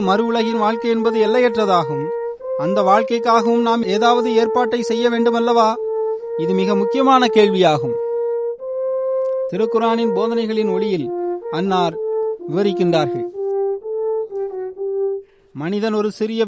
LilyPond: \new Staff \with { instrumentName = "horn" } { \time 4/4 \tempo 4 = 126 ais'2 a'4 ais'4~ | ais'4 c''4. ais'4. | a'2 ais'2 | a'4 ais'2 a'4 |
ais'2 c''2 | ais'2 a'4 f'4 | ais'8 g'8 a'4 f'2 | g'4 a'4 g'8 fis'8 g'4 | }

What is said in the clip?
மறு உலகின் வாழ்க்கை என்பது எல்லையற்றதாகும். அந்த வாழ்க்கைக்காகவும் நாம் ஏதாவது ஏற்பாட்டை செய்ய வேண்டும் அல்லவா இது மிக முக்கியமான கேள்வியாகும். திருக்குரானின் போதனைகளின் ஒளியில் அன்னார் விவரிக்கின்றார்கள். மனிதன் ஒரு சிறிய